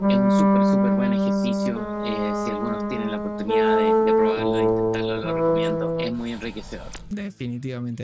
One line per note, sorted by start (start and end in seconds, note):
0.00 1.73 G3
1.73 3.47 G#3
3.47 4.34 A3
4.35 5.22 A2
5.22 6.09 E3